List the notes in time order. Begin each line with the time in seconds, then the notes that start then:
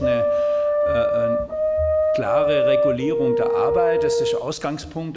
0.00 D5
1.49 D#5
2.24 D5
2.99 A#4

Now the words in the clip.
eine, äh, klare Regulierung der Arbeit. Das ist Ausgangspunkt,